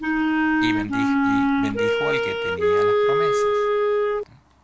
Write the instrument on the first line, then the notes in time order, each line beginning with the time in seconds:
clarinet
0.00 D#4
0.88 C#4
1.74 A#4
2.58 G#4